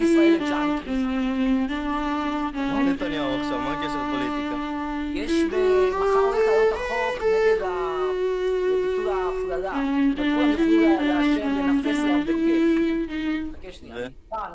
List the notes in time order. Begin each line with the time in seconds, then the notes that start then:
0.00 E4
0.39 D4
0.86 C4
1.68 D4
2.53 C#4
2.99 D4
5.28 E4
5.51 F#4
5.91 G4
6.33 A4
6.75 B4
7.20 A4
7.59 F#4
9.72 C#4
10.17 D4
10.57 E4
10.98 D4
11.40 C#4
11.83 D4
12.25 E4
13.08 D#4